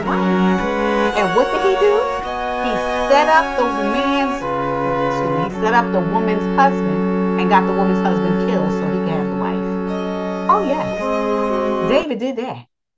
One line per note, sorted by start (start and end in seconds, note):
0.00 0.58 F#3
0.00 1.11 C#4
0.00 0.55 A#4
0.06 2.24 F#5
0.58 1.13 G#3
0.58 1.13 B4
1.13 2.22 A#3
1.13 4.40 F#4
1.13 2.22 C#5
2.22 3.31 B3
2.22 3.32 D#5
2.22 4.97 G#5
3.32 4.41 C#4
3.32 4.40 C#5
4.40 5.49 C#3
4.40 5.50 F4
4.40 5.50 B4
4.97 9.87 F#5
5.49 10.94 F#3
5.49 10.96 C#4
5.49 10.97 A4
9.87 12.03 D#5
10.97 12.03 G#3
10.97 12.03 C4
10.97 11.50 G#4
11.50 12.03 F#4